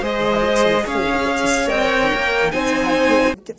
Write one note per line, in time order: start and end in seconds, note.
0.00 0.84 G#3
0.00 1.66 G#4
0.00 0.83 C5
0.00 0.87 D#5
0.85 1.70 C#4
0.85 2.51 C#5
0.85 1.68 F5
1.66 2.11 C4
1.66 2.50 A#4
1.66 2.51 G5
2.13 2.52 A#3
2.50 3.34 C4
2.50 3.34 D#4
2.50 3.34 C5
2.50 3.34 G#5